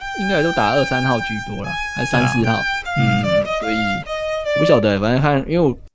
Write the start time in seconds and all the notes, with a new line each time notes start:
0.00 G5
1.64 G#5
2.43 G5
2.85 F5
3.23 D5
3.45 D#5
3.62 F5
4.06 D#5
4.45 D5